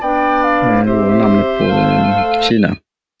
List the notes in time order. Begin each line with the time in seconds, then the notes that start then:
0.00 B3 D4 D5 G5
0.43 F5
0.84 C4 G4 C5 E5
1.67 A3 A4 F5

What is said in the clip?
Eh, då namnet på eh, Kina.